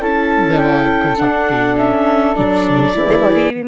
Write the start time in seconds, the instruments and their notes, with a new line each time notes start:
0.00 bassoon C#4, viola E4, flute A4, clarinet A5
0.57 clarinet G5
1.16 viola D4, bassoon D4, clarinet F#5
1.77 viola C#4, clarinet E5
2.35 bassoon F#3, viola D4, clarinet D5
2.94 bassoon E3, viola E4, flute G#4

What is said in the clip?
Det var konsert i Ibsenhuset? Det var i